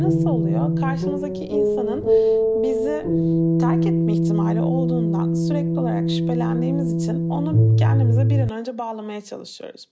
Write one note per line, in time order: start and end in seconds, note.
0.00 1.00 E3
1.00 1.49 F#3
1.49 1.99 G#3
2.04 3.04 A3
3.05 7.52 E3
7.52 8.49 A2